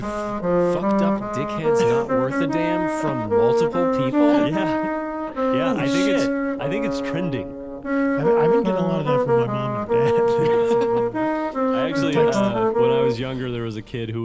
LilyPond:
\new Staff \with { instrumentName = "bassoon" } { \time 4/4 \tempo 4 = 146 gis4 f4 g4 gis4 | ais4 c'8 cis'8 dis'2 | ais4 c'4 d'4 dis'4~ | dis'4 c'4 cis'2 |
cis2. cis'4 | ais4 fis4 b8 ais8 gis4 | ais2. dis'4 | c'4 cis'8 ais8 g8 a8 ais4 | }